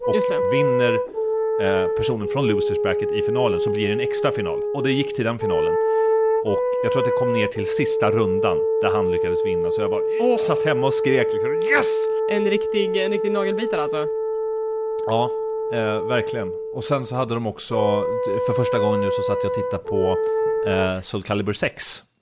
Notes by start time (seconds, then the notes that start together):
0.00 B4
1.13 A4
2.20 G#4
5.39 A4
6.46 B4
7.54 A4
17.69 B4
19.85 A4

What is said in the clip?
Och vinner eh, personen från losers bracket i finalen så blir det en extra final. Och det gick till den finalen. Och jag tror att det kom ner till sista rundan där han lyckades vinna. Så jag bara Åh. satt hemma och skrek liksom yes! En riktig, en riktig nagelbitare alltså. Ja, eh, verkligen. Och sen så hade de också, för första gången nu så satt jag och tittade på eh, Soul Calibur 6.